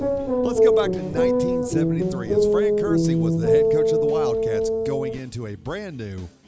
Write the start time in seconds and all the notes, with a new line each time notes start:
0.00 C#4
0.27 B3
0.55 A3
0.84 F#3
1.15 B3
1.70 E3
1.98 F#3
2.28 G#3
2.86 E3
3.42 A3